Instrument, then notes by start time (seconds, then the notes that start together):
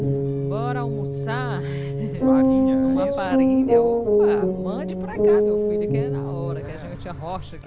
tuba
0.00 C#3
2.21 C4
2.94 C#4
3.30 C4
3.68 A#3
4.05 G#3
4.39 F#3
5.17 G#3
5.89 C#3